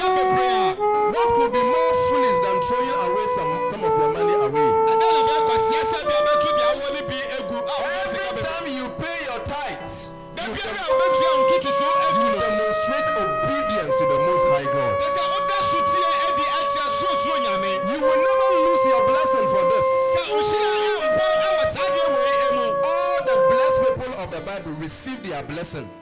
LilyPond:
\new Staff \with { instrumentName = "saxophone" } { \time 4/4 \tempo 4 = 80 fis'4 gis'8 ais'8 b'2~ | b'4 a'8 gis'8 a'2 | d''4 cis''2.~ | cis''2~ cis''8 c''4 cis''8~ |
cis''8 dis''2 c''4 cis''8~ | cis''1 | c''2. gis'4 | dis''4 cis''2 c''4 | }